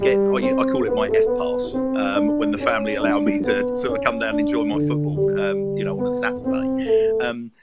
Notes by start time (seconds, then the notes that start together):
0.00 G3
0.42 C4
0.87 B3
1.09 A3
1.26 B3
1.73 C4
2.12 D4
2.59 C#4
2.99 D4
3.44 B3
3.88 C#4
4.30 D4
4.71 D3
5.15 G3
5.98 B3
6.44 C4
6.85 A3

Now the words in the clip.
get, I, I call it my F pass um, when the family allow me to sort of come down and enjoy my football, um, you know, on a Saturday. Um,